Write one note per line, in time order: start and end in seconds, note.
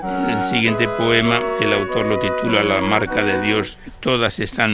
0.00 0.62 F#3
0.00 0.63 C#4
0.00 0.63 A#4
0.00 0.61 F#5
0.63 1.22 G#3
0.63 1.23 G#4
0.63 1.22 B4
0.63 1.86 E5
1.22 1.83 A#3
1.22 2.42 F#4
1.22 2.13 C#5
1.86 2.45 B3
1.86 2.45 D#5
2.13 2.74 B4
2.42 3.05 F#3
2.42 3.02 E4
2.42 3.06 C#5
2.77 3.05 A#4
3.05 3.67 B2
3.05 3.66 D#4
3.05 3.65 F#4
3.05 3.69 B4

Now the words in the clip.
el siguiente poema, el autor lo titula La marca de Dios, todas están